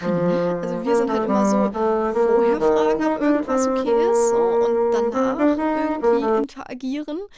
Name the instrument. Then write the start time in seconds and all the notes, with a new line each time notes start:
bassoon
0.01 F3
0.85 A#3
1.07 A3
1.27 G3
1.73 A3
2.13 A#3
2.59 D#3
2.98 D#4
3.20 D4
3.46 C4
3.85 A#3
5.12 C4
5.37 D4
5.56 D#4
6.01 A#3
6.20 A3